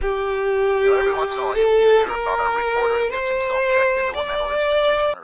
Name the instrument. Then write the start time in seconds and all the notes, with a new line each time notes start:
violin
0.01 G4
1.55 A4
2.08 A#4
3.09 C5
4.14 D5